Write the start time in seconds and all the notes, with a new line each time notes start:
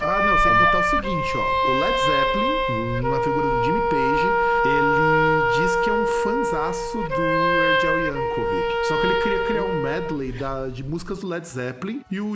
0.00 D5
1.03 C5
3.02 A#4
7.09 C5
8.14 A#4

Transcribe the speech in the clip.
Ah, não, sem É contar o seguinte, ó. O Led Zeppelin, na figura do Jimmy Page, ele diz que é um fanzaço do Ergel Yankovic. Só que ele queria criar um medley da, de músicas do Led Zeppelin e o